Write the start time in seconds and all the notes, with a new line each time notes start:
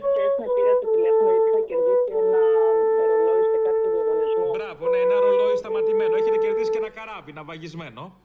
0.00 C#5
0.45 B4
0.84 A4
1.70 B4
2.11 A4
4.82 B4
5.66 A4